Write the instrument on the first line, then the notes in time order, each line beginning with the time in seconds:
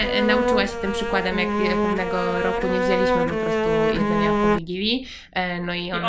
cello
0.02 B3
0.65 A#3
1.31 G#3
1.97 A#3
2.62 B3
3.29 A3
3.97 G#3